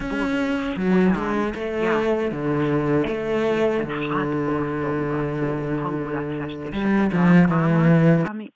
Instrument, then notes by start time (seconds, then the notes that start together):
cello
0.00 C#4
0.76 F#3
1.15 G#3
1.54 A3
2.31 D3
3.07 A3
3.83 D3
6.72 G3
7.12 F3
7.48 E3